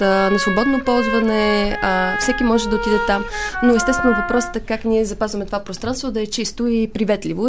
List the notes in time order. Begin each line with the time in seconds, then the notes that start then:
0.00 C#5
0.84 C5
1.24 C#5
1.69 G#4
2.51 A#4
3.31 G#4
3.52 F#4
3.74 F4